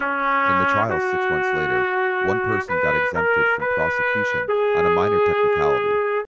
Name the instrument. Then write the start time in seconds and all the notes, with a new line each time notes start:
trumpet
0.00 C#4
0.89 F#4
2.68 B4
3.15 A#4
3.60 B4
4.48 G#4